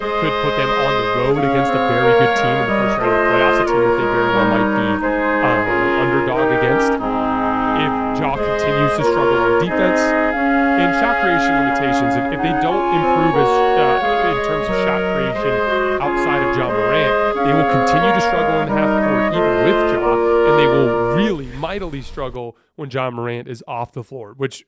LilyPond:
<<
  \new Staff \with { instrumentName = "flute" } { \time 4/4 \tempo 4 = 90 dis''2 f''2 | dis''4. cis''2 c''8~ | c''8 ais'2 gis'4.~ | gis'8 dis''4 cis''4 dis''4 f''8~ |
f''2~ f''8 fis''8 gis''4 | fis''4 f''8 dis''2~ dis''8 | cis''4 dis''4 f''2 | dis''2 d''2 | }
  \new Staff \with { instrumentName = "oboe" } { \time 4/4 c''2 cis''2~ | cis''8 c''4 ais'2 gis'8~ | gis'4. g'4 dis'4.~ | dis'8 c''4 ais'4 gis'4.~ |
gis'2. cis''4~ | cis''2. c''4 | gis'4 c''4 cis''2 | ais'8 cis''8 c''4 ais'2 | }
  \new Staff \with { instrumentName = "clarinet" } { \time 4/4 gis'2. ais'4~ | ais'8 f'2 dis'4.~ | dis'8 f'4 dis'8 cis'8 c'4.~ | c'8 gis'4 f'4 dis'4 cis'8~ |
cis'2~ cis'8 dis'8 f'4 | fis'4 gis'4 ais'4 gis'8 fis'8 | f'4 gis'2 ais'4 | dis'4 f'2. | }
  \new Staff \with { instrumentName = "bassoon" } { \time 4/4 gis2 cis'8 c'8 ais8 gis8 | g8 a4 ais8 gis8 g4 gis8~ | gis8 cis4 dis4 gis,4.~ | gis,8 gis4 ais4 c'4 cis'8~ |
cis'4. cis2 c'8 | ais4 gis4 fis4 gis4 | cis4 gis4 cis'8 c'8 ais8 gis8 | g4 a4 ais2 | }
>>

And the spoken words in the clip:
could put them on the road against a very good team in the first round of the playoffs, a team that they very well might be um, an underdog against. If Ja continues to struggle on defense and shot creation limitations, if, if they don't improve as uh, in terms of shot creation outside of Ja Morant, they will continue to struggle in the half court, even with Ja, and they will really mightily struggle when Ja Morant is off the floor, which